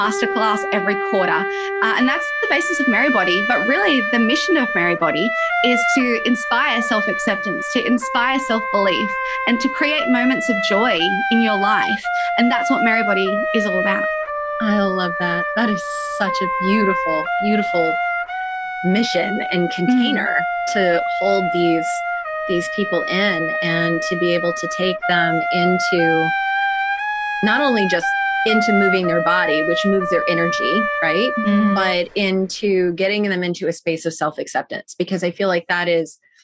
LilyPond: \new Staff \with { instrumentName = "trumpet" } { \time 4/4 \tempo 4 = 60 g'2 d''2~ | d''4 e''8 f''8 d''2 | c''2 e''4 g''4 | f''4~ f''16 dis''4 d''4.~ d''16~ |
d''16 c''4 f''4 fis''4.~ fis''16~ | fis''16 f''2 dis''4.~ dis''16~ | dis''4 f''4 g''4 gis''4 | g''8 f''8 dis''4 d''2 | }